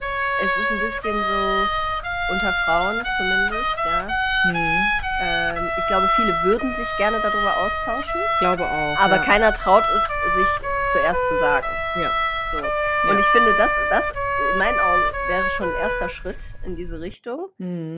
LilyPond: \new Staff \with { instrumentName = "oboe" } { \time 4/4 \tempo 4 = 119 cis''2 dis''2 | f''2 fis''4 dis''8 e''8 | fis''4 gis''4 fis''4 e''4~ | e''4 dis''2. |
e''4 fis''2 e''4 | d''4 cis''4 b'4 e''4~ | e''4 d''2. | cis''4 d''4 cis''4 b'4 | }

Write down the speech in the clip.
es ist ein bisschen so unter Frauen zumindest, ja. Mhm. Ähm, ich glaube, viele würden sich gerne darüber austauschen, Glaube auch. aber ja. keiner traut es, sich zuerst zu sagen. Ja. So. Und Ja. ich finde, das, das in meinen Augen wäre schon 'n 1. Schritt in diese Richtung, Mhm.